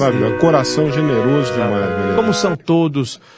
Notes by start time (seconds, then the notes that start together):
0.00 B2 D#4 F#4 B4
0.86 B3 F#4 B4 D#5
1.28 A#3
1.71 G#3 G#4 F5